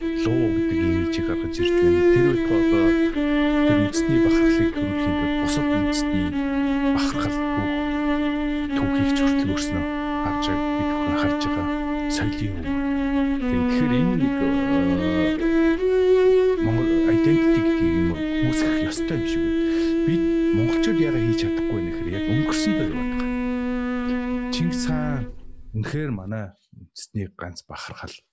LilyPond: \new Staff \with { instrumentName = "viola" } { \time 4/4 \tempo 4 = 76 e'2 f'4 e'4 | d'4 e'4 d'2 | cis'4 d'2 cis'4 | d'1 |
cis'4 b4 cis'4 dis'8 e'8 | fis'4 e'2 dis'4 | e'1 | dis'4 b2. | }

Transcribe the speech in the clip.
луу гэдэг имижийг гаргаж ирж байна. Тэр байтугай одоо тэр үндэсний бахархлыг төрүүлэхийн тулд бусад үндэсний бахархал түүх түүхийг ч хүртэл өөрснөө авч байгааг бид бүхэн харж байгаа. Соёлын өв. Тэгээ тэгэхээр энэ нэг Монгол identity гэдэг юм үүсгэх ёстой юм шиг байна. Бид монголчууд яга хийж чадахгүй гэхээр яг өнгөрсөндөө яваад байгаа. Чингис хаан Үнэхээр манай үндэсний ганц бахархал